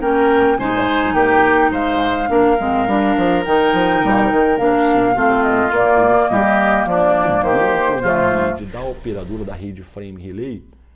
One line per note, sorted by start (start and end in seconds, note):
0.00 0.57 A#3
0.00 0.57 C#4
0.00 0.57 A#4
0.00 0.57 G5
0.57 1.13 G#3
0.57 2.27 D#4
0.57 1.14 C5
0.57 1.14 G#5
1.13 1.70 A#3
1.13 1.71 G4
1.13 1.71 G5
1.71 2.28 G#3
1.71 2.28 C5
1.71 3.44 F5
2.27 2.57 A#3
2.27 2.56 D4
2.27 5.14 A#4
2.60 2.87 G#3
2.60 2.87 C4
2.87 3.15 G3
2.87 3.44 D4
3.17 3.45 F3
3.44 3.72 D#3
3.44 4.58 D#4
3.44 4.57 G5
3.72 4.01 F3
4.04 4.31 G3
4.31 4.58 D#3
4.57 5.16 A#3
4.57 5.14 D4
4.57 5.43 F5
5.14 5.70 A3
5.14 5.71 C4
5.14 6.28 F4
5.43 5.71 D#5
5.70 6.28 A#3
5.70 8.01 A#3
5.70 6.29 D5
6.29 6.85 G3
6.29 6.88 G4
6.29 6.86 D#5
6.85 7.41 F3
6.85 7.44 D4
6.85 7.42 D5
7.41 7.98 D#3
7.41 8.01 G4
7.41 8.57 C5
8.02 8.60 F3
8.02 8.60 A3
8.02 8.59 F4